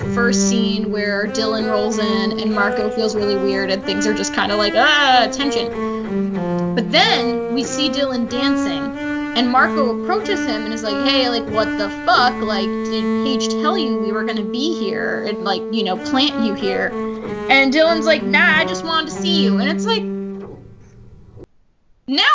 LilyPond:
\new Staff \with { instrumentName = "double bass" } { \time 4/4 \tempo 4 = 94 g2 c'8 b8 a4 | b4 c'4 d'4 e'4 | c'8 ais8 a8 g8 f4 ais4 | c'4 cis'4 d'4 a4 |
d'4 cis'4 d'4 a4~ | a1~ | a4 d'8 cis'8 b8 a8 gis4 | a8 g8 fis4 g2 | }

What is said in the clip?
first scene where Dylan rolls in and Marco feels really weird and things are just kind of like, ah, tension. But then we see Dylan dancing and Marco approaches him and is like, "Hey, like what the fuck? Like did Paige tell you we were going to be here and like, you know, plant you here?" And Dylan's like, "Nah, I just wanted to see you." And it's like now